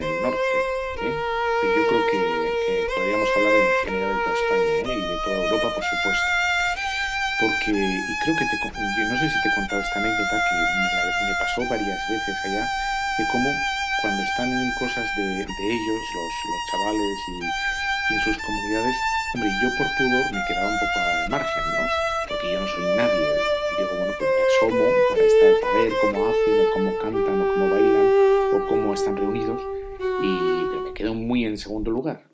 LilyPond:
\new Staff \with { instrumentName = "violin" } { \time 4/4 \tempo 4 = 62 c''4 ais'2 c''4 | ais'4 dis''4 f''4 g''4 | gis''4 g''4 f''2 | g''1 |
ais''2 g''4 a''4 | g''4 f''4 e''4 d''4~ | d''4 c''8 b'8 a'8 b'16 c''16 a'4 | g'2. fis'4 | }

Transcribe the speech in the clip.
el norte. ¿eh? Pero yo creo que, podríamos hablar en general de toda España ¿eh? y de toda Europa, por supuesto. Porque, y creo que te, yo no sé si te he contado esta anécdota que me, pasó varias veces allá, de cómo cuando están en cosas de, ellos, los, chavales y, en sus comunidades, Hombre, yo por pudor me quedaba un poco al margen, ¿no? Porque yo no soy nadie. Y digo, bueno, pues me asomo para estar, para ver cómo hacen, o cómo cantan, o cómo bailan, o cómo están reunidos. Y, pero me quedo muy en segundo lugar,